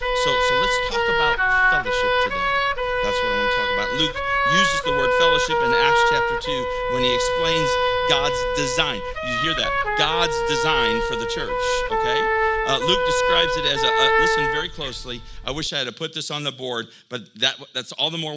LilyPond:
\new Staff \with { instrumentName = "oboe" } { \time 4/4 \tempo 4 = 131 b'2 ais'4 fis'4 | b'4 cis''4 b'2~ | b'4 cis''4. b'4. | ais'2 b'2~ |
b'1 | dis''4 cis''8 gis'8 ais'2~ | ais'4 b'4 a'2 | b'2 a'2 | }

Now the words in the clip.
So, so let's talk about fellowship today. That's what I want to talk about. Luke uses the word fellowship in Acts chapter 2 when he explains God's design. You hear that? God's design for the church, okay? Uh, Luke describes it as a, a, listen very closely. I wish I had put this on the board, but that, that's all the more